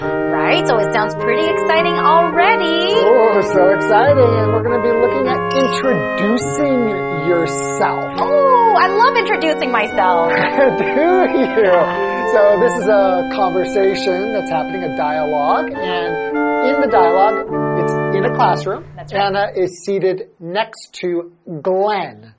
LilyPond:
<<
  \new Staff \with { instrumentName = "trumpet" } { \time 4/4 \tempo 4 = 103 ais'2 c''4 cis''4 | ais'4 c''4 ais'4 gis'4 | c''4 cis''4 dis''4 f''4~ | f''2 cis''2 |
fis''2 g''2 | a''2 g''2~ | g''2. a''8 g''8 | f''4 e''4 d''2 | }
  \new Staff \with { instrumentName = "horn" } { \time 4/4 g'2 gis'2 | ais'4. gis'4 g'8 dis'4 | gis'1~ | gis'2 ais'2~ |
ais'4 b'4 g'4 c''4~ | c''1~ | c''2~ c''8 ais'8 a'4~ | a'4. g'8 fis'2 | }
  \new Staff \with { instrumentName = "trombone" } { \time 4/4 dis'2. f'4 | dis'2~ dis'8. ais16 c'4 | dis'4 f'4 c'4 cis'4~ | cis'1~ |
cis'4 d'2 e'4 | f'2 e'2~ | e'1 | d'4 cis'4 a2 | }
  \new Staff \with { instrumentName = "tuba" } { \time 4/4 dis2 gis8 g8 f4 | g4 gis4 dis4 gis,4 | gis8 g8 f4 gis4 cis4~ | cis2 fis2~ |
fis4 b2 c'4 | f8 g8 a8 f8 c'2~ | c'2. cis'4 | d'4 a4 d2 | }
>>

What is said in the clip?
Right? So it sounds pretty exciting already. Oh, so exciting. And we're going to be looking at introducing yourself. Oh, I love introducing myself. Do you? So this is a conversation that's happening, a dialogue, uh-huh. and in the dialogue, it's in a classroom. That's right. Anna is seated next to Glenn.